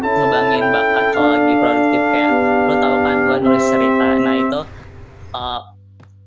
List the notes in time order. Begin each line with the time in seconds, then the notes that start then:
0.00 C#4 E4 A4 A5
0.60 G5
1.14 D4 F5
2.26 B3 G4
3.41 C4 E5